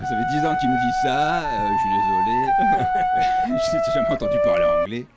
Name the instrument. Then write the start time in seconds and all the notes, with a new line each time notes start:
flute
0.00 F#5
1.42 A5
2.46 G5
2.77 F#5
3.48 E5
4.21 D5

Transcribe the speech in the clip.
Ah, ça fait 10 ans qu'il me dit ça, euh, je suis désolé. je n'ai jamais entendu parler anglais.